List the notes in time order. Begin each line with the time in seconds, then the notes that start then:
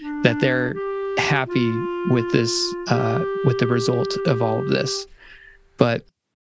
0.00 D4
0.72 G4
1.46 F4
2.89 G4